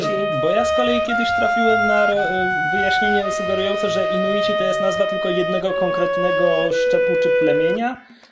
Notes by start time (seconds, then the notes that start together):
0.00 D#5
1.07 F5
2.15 F#5
3.21 D#5
5.63 C#5
6.70 B4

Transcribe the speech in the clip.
widzisz, bo ja z kolei kiedyś trafiłem na ro- wyjaśnienie sugerujące, że Inuici to jest nazwa tylko jednego konkretnego szczepu czy plemienia,